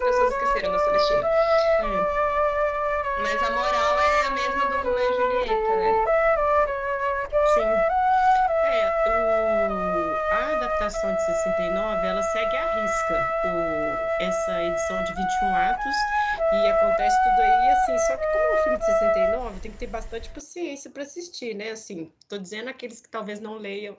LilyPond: \new Staff \with { instrumentName = "flute" } { \time 4/4 \tempo 4 = 99 b'8 cis''8 d''4 e''4 d''4~ | d''4 cis''4 d''4 cis''4 | b'4 a'4 e''8 d''8 cis''4 | d''8 e''8 fis''4 e''2 |
dis''2 e''2~ | e''1~ | e''4 fis''4 gis''4 e''4 | fis''4. e''8 dis''4 e''4 | }